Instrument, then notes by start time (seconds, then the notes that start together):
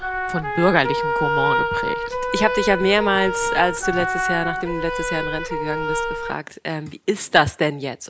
oboe
0.00 F#4
0.42 G#4
0.83 A#4
2.10 B4
2.97 A#4
3.80 F#4
4.64 B4
5.49 A#4